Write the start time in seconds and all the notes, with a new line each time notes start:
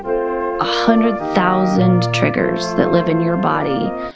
0.00 A3 C4 F4
0.07 C5
0.61 A#3 D5
0.93 A3
1.16 D#3 A#3 G4 D#5
1.76 A#2 F4 D5
2.35 F3 A3 C5
3.50 A#3 D5
3.79 C4 D#5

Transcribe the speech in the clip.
a hundred thousand triggers that live in your body.